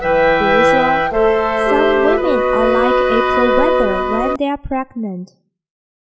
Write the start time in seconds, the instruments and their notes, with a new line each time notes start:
0.00 bassoon E3, clarinet B4, oboe E5, flute G5
1.10 bassoon A3, clarinet A4, oboe C5, flute E5
1.65 clarinet G4
2.16 bassoon B3, clarinet F#4, oboe B4, flute D#5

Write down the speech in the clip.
比如说，Some women are like April weather when they are pregnant.